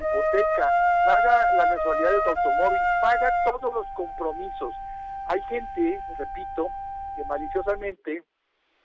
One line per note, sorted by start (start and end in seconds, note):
0.00 0.58 D#5
0.58 1.75 F5
1.75 2.34 D#5
2.34 3.52 F5
3.52 7.92 G5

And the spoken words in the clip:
hipoteca, paga la mensualidad de tu automóvil, paga todos los compromisos. Hay gente, repito, que maliciosamente,